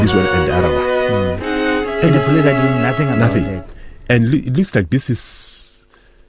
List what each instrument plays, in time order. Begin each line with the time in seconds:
0.00 cello A#3, viola F#4, violin F#5
0.06 violin C#5
0.47 cello B3, violin B4 D#5
1.38 cello C4, viola D#4, violin G#4 F#5
1.83 cello C#4, viola C#4, violin E5